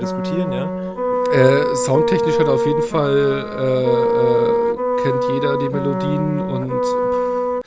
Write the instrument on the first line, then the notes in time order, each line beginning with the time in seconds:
bassoon
0.00 F#3
0.94 B3
1.92 A#3
2.90 G#3
3.83 A#3
4.75 B3
5.71 F#3
6.67 B3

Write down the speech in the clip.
diskutieren, ja. Äh, soundtechnisch hat er auf jeden Fall äh, äh, kennt jeder die Melodien und pff,